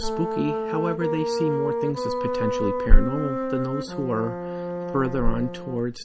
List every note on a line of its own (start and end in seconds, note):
0.00 0.97 A3
0.98 1.93 A#3
1.93 2.89 B3
2.89 3.86 C4
3.86 5.79 F3